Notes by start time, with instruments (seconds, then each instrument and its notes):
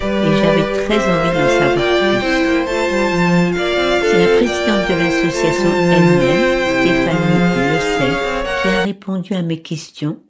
0.00 cello G3, viola G4, violin B4 D5
0.89 cello C4, violin C5 E5
1.09 cello A#3
1.33 cello A3, viola F4, violin F5
1.76 cello A#3, violin D5 G5
2.00 cello G3
2.20 cello C4, viola E4, violin C5
2.45 cello A#3
2.66 cello A3, viola F4, violin A5
2.89 cello G3
3.11 cello F3
3.52 cello A#3, violin F5
3.58 violin D5
3.76 cello C4
4.01 cello D4, violin A4
4.22 cello C4
4.43 cello A#3, violin D5 G5
4.87 viola E4, violin C5
5.32 cello A3, viola F4, violin A5
5.57 cello G3
5.77 cello F3
6.19 cello C4, violin G5
6.65 cello C3, viola E4
7.11 cello F3, viola G#4, violin F5
7.56 cello F4
7.77 cello D#4
7.99 cello C#4, violin C#5
8.24 cello C4
8.44 cello A#3, viola A#4, violin F#5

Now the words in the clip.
et j'avais très envie d'en savoir plus. C'est la présidente de l'association elle-même, Stéphanie Le Cerf, qui a répondu à mes questions,